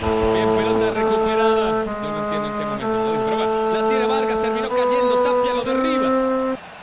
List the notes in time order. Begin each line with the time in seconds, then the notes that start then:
0.00 A2
0.94 A3
1.85 G#3
2.80 A3
4.68 B3
5.64 C4